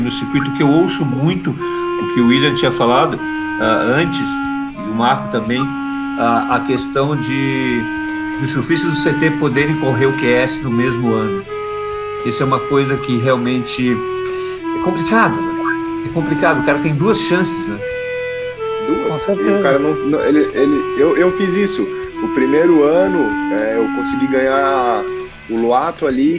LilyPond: \new Staff \with { instrumentName = "clarinet" } { \time 4/4 \tempo 4 = 76 cis'2 f'2 | dis'4 cis'4 gis4 cis'4~ | cis'4 dis'2 d'4 | dis'4. f'8 g'8 gis'4.~ |
gis'4. fis'4 e'4.~ | e'8 d'4 e'4 b'4 a'8~ | a'8 g'4 a'16 g'16 fis'2 | e'4 d'4 cis'4 fis'4 | }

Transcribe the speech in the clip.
no circuito, que eu ouço muito o que o William tinha falado. antes, e o Marco também, uh, a questão de, de surfistas do CT poderem correr o QS no mesmo ano. Isso é uma coisa que realmente é complicado, né? É complicado. O cara tem duas chances, né? Duas. E o cara não. não ele, ele, eu, eu fiz isso. O primeiro ano é, eu consegui ganhar o Luato ali